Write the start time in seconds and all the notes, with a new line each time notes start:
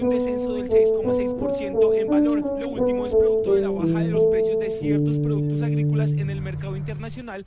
0.00 B3
0.69 A3
1.04 B3
1.40 C#4
1.73 A3
2.07 D4
2.41 C#4
2.77 B3
3.11 A3
3.45 G3
3.79 E3
4.12 A3
4.81 D3